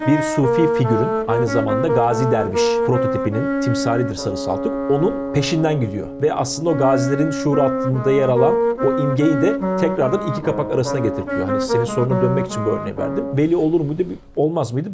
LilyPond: \new Staff \with { instrumentName = "bassoon" } { \time 4/4 \tempo 4 = 144 dis'4 ais4 a4 ais8 cis'8 | c'8 ais8 a4 ais4 c'4 | cis'2 cis2~ | cis1 |
cis'2 c'4 gis4 | ais4 c'4 cis'4 fis4 | gis4 gis,4 cis4 cis'8 c'8 | ais8 gis8 fis4 gis4 cis4 | }